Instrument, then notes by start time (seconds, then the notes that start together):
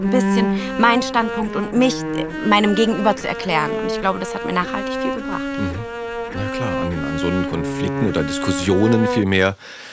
cello
0.03 G3
0.58 C4
1.15 A#3
1.45 G#3
1.75 D#3
2.30 D#4
2.61 D4
2.89 C4
3.19 A#3
3.47 A3
4.04 A#3
4.63 C4
5.19 C#4
5.74 A#3
6.33 C4
6.94 C#4
7.51 C#3
8.09 C#4
8.67 B3